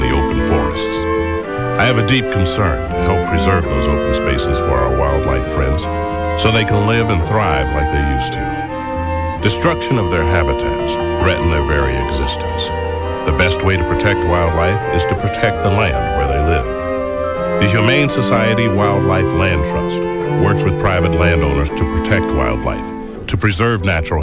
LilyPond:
<<
  \new Staff \with { instrumentName = "flute" } { \time 4/4 \tempo 4 = 83 a'8 b'8 c''4 d''4 e''4 | f''4 dis''4 d''4 dis''4 | f''2 g''2 | a''4 ais''2.~ |
ais''2. a''4 | g''4 f''4 g''8 f''8 dis''8 d''8 | dis''4 d''4 c''2 | b'2 a'2 | }
  \new Staff \with { instrumentName = "violin" } { \time 4/4 e'4 a'4 g'2 | a'8 b'8 c''4 g'2 | c''4 ais'2. | c''4 d''2.~ |
d''2 dis''4 ais'4~ | ais'8 c''8 d''2 c''4~ | c''4 b'4 g'4 a'4~ | a'4 gis'4 e'2 | }
  \new Staff \with { instrumentName = "viola" } { \time 4/4 c'8 d'8 e'4 d'4 c'4~ | c'4 f'2 dis'4~ | dis'4 d'4 dis'2~ | dis'4 f'2.~ |
f'4 ais'4 g'4 f'4 | g'8 a'8 ais'8 gis'8 g'2 | gis'8 f'8 d'8 g'16 f'16 e'4 f'4~ | f'4 e'8 d'8 c'2 | }
  \new Staff \with { instrumentName = "double bass" } { \time 4/4 a2 b4 c'4 | f8 g8 a4 b4 c'8 ais8 | gis4 ais4 dis4 dis'8 d'8 | c'4 ais2.~ |
ais2 c'4 d'4 | dis'4 ais4 b4 c'4 | f4 g4 c4 f4 | d4 e4 a2 | }
>>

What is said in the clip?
the open forests. I have a deep concern to help preserve those open spaces for our wildlife friends so they can live and thrive like they used to. Destruction of their habitats threaten their very existence. The best way to protect wildlife is to protect the land where they live. The Humane Society Wildlife Land Trust works with private landowners to protect wildlife, to preserve natural